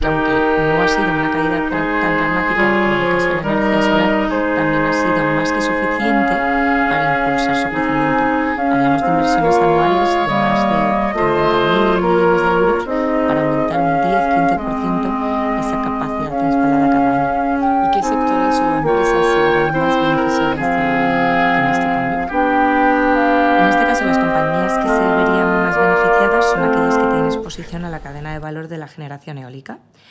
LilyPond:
<<
  \new Staff \with { instrumentName = "flute" } { \time 4/4 \tempo 4 = 70 ais'2 c''4 cis''4 | dis''4 c''2 f''4~ | f''4 gis''4 f''2 | dis''2 cis''4 dis''4 |
f''4 dis''2 f''4~ | f''8 g''8 gis''4 g''2 | f''2 g''4 f''4 | dis''2 d''4 c''4 | }
  \new Staff \with { instrumentName = "oboe" } { \time 4/4 g'2 gis'2 | ais'4 gis'2.~ | gis'2. cis''4~ | cis''4 c''4 ais'4 gis'4~ |
gis'1~ | gis'2 cis''4 c''8 ais'8 | gis'2 g'2~ | g'4 f'2. | }
  \new Staff \with { instrumentName = "clarinet" } { \time 4/4 dis'2. f'4 | dis'2. cis'4~ | cis'4 dis'4 cis'8 dis'8 f'4 | ais4 f'2 dis'4 |
cis'4 c'2 cis'4~ | cis'4 dis'4 f'4 e'4 | c'2 d'2 | c'2 ais4 c'4 | }
  \new Staff \with { instrumentName = "bassoon" } { \time 4/4 dis2 gis4 g8 f8 | g4 gis2 cis4 | cis'4 c'4 cis'8 c'8 ais8 gis8 | g4 a4 ais4 c'4 |
cis'4 gis2 cis'4~ | cis'4 c'4 ais4 c'4 | f2 b2 | c'4 a4 ais4 a4 | }
>>